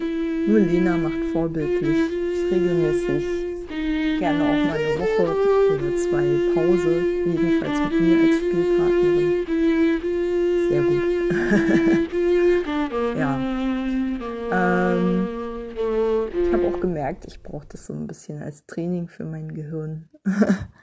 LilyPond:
\new Staff \with { instrumentName = "viola" } { \time 4/4 \tempo 4 = 114 e'2. f'8 e'8 | f'2. dis'4 | d'4 ais'8 a'8 g'4 f'4~ | f'2 e'8 d'8 e'4 |
f'2 e'4 f'4~ | f'2 e'4 f'4 | d'8 ais8 c'2 ais4~ | ais2 a4 f4 | }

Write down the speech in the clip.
Nur Lena macht vorbildlich regelmäßig gerne auch mal eine Woche oder zwei Pause, jedenfalls mit mir als Spielpartnerin. Sehr gut. ja. Ähm, habe auch gemerkt, ich brauche das so ein bisschen als Training für mein Gehirn.